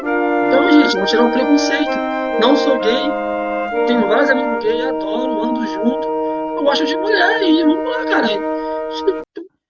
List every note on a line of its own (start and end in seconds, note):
0.00 0.92 D4
0.00 0.94 F4
0.00 1.84 A#4
0.00 0.95 F5
0.95 1.39 D#4
0.95 3.71 D#4
0.95 2.79 G5
1.39 1.86 D4
1.84 2.31 C4
1.84 3.69 C5
2.31 2.77 A#3
2.80 3.72 G#3
2.80 4.63 F5
3.71 4.63 A#3
3.71 4.63 D4
3.71 9.24 A#4
4.63 7.40 D#3
4.63 9.24 D#4
4.63 9.24 G5
7.40 9.24 D#4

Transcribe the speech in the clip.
Então, hum. gente, vamos tirar o preconceito. Não sou gay, tenho vários amigos gays, adoro, ando junto. Eu gosto de mulher e vamos lá, cara. Se,